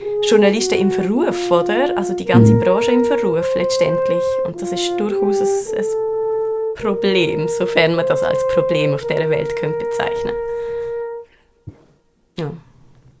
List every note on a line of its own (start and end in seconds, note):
0.00 0.55 G#4
0.55 1.12 F#4
1.14 2.25 F4
2.25 3.39 A#4
3.39 4.52 C5
4.53 5.07 F4
5.07 5.63 G4
5.65 6.78 A4
6.79 7.92 A#4
7.92 9.02 C5
9.02 11.28 A#4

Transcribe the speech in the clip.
Journalisten im Verruf, oder? Also die ganze mhm. Branche im Verruf letztendlich. Und das ist durchaus ein, ein Problem, sofern man das als Problem auf dieser Welt könnte bezeichnen Ja.